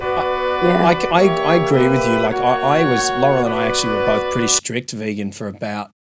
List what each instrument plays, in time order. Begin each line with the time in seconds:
0.00 double bass B3, saxophone F#4, oboe B4, flute D5
1.15 double bass A#3, saxophone G4, oboe C#5, flute E5
1.75 oboe B4
2.29 saxophone F#4, oboe C#5, flute F#5
3.44 double bass B3, oboe B4, flute D5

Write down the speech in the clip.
I, yeah. I, I, I agree with you. Like I, I was Laurel and I actually were both pretty strict vegan for about